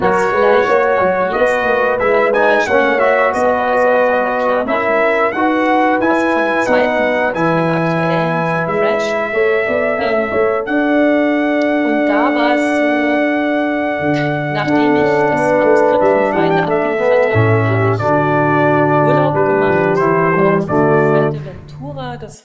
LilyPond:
<<
  \new Staff \with { instrumentName = "trumpet" } { \time 4/4 \tempo 4 = 90 cis''2 dis''4 e''8 gis''8 | fis''8 e''8 dis''2 e''4 | fis''4 gis''4 fis''4 gis''4~ | gis''4 e''2. |
fis''1~ | fis''1 | e''8 fis''16 g''16 e''2 d''4~ | d''4 b'4 c''4 d''4 | }
  \new Staff \with { instrumentName = "horn" } { \time 4/4 ais'8 b'8 cis''4 b'2 | cis''4 b'2 ais'4 | b'1~ | b'2 cis''8 d''8 e''8 cis''8 |
d''1~ | d''2 a'4 b'4~ | b'8 g'8 a'4. g'8 fis'4~ | fis'4 g'2 fis'4 | }
  \new Staff \with { instrumentName = "trombone" } { \time 4/4 fis'2. e'8 dis'8 | cis'8 fis'2~ fis'8 e'4 | fis'4 e'4 dis'4 e'4~ | e'2 a'2~ |
a'1~ | a'2 d'2~ | d'4. b8 cis'4 d'4~ | d'2 e'8 g8 a4 | }
  \new Staff \with { instrumentName = "tuba" } { \time 4/4 fis8 gis8 ais8 fis8 b8 ais8 gis4 | ais4 b2 cis'4 | dis'4 e'4 b4 e4~ | e4 gis4 a8 b8 cis'8 a8 |
d'1~ | d'4 d4 d'8 cis'8 b8 a8 | g8 e8 a4 a,4 d4~ | d4 g8 f8 e4 d4 | }
>>